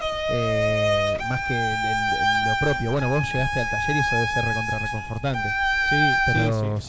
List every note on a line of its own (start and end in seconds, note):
0.00 1.18 D#5
1.19 2.95 G5
2.98 5.33 G#5
5.33 6.49 G5